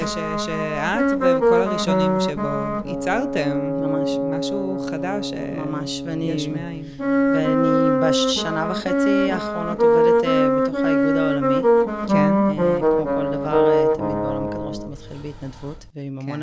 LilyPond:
\new Staff \with { instrumentName = "bassoon" } { \time 4/4 \tempo 4 = 129 gis2 cis'8 c'8 ais8 gis8 | fis4 gis4 cis2~ | cis1~ | cis2. cis'4 |
c'2 gis4 cis'4 | gis4 ais4 c'4 cis'4~ | cis'8 c'8 ais8 gis8 g4 f8 dis8 | cis4 dis4 gis,2 | }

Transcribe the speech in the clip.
ש... שאת וכל הראשונים שבו ייצרתם. ממש. משהו חדש. אה, ממש, ואני- יש מאין. ואני בשנה וחצי האחרונות עובדת אה, בתוך האיגוד העולמי. כן. אה, כמו כל דבר, אה, תמיד בעולם הכדורש אתה מתחיל בהתנדבות, ועם המון כן.